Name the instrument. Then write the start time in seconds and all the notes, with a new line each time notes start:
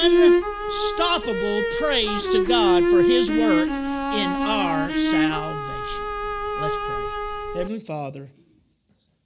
viola
0.01 F4
0.41 G#4
1.22 A#4
2.06 G#4
2.24 F#4
2.46 F4
3.27 D#4
3.67 C#4
4.88 D#4
5.31 G#4